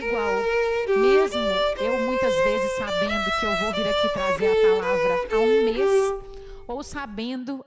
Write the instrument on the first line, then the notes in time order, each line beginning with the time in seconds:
violin
0.00 A#4
0.86 G4
1.31 D5
1.76 C5
2.87 D5
3.08 E5
3.73 D5
4.16 C#5
4.40 A4
4.81 B4
5.30 A4
5.76 G4